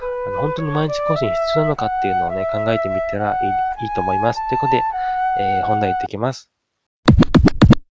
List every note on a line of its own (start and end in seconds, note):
0.00 0.57 B4
0.57 0.86 C#5
0.87 1.15 D5
1.15 1.73 E5
1.76 2.29 F#5
2.29 3.15 E5
3.16 3.74 F#5
3.76 4.33 G#5
4.34 4.91 A5
4.91 6.06 F#5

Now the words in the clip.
あの、本当に毎日更新必要なのかっていうのをね、考えてみたらいいいいと思います。ということで、えー本題行ってきます。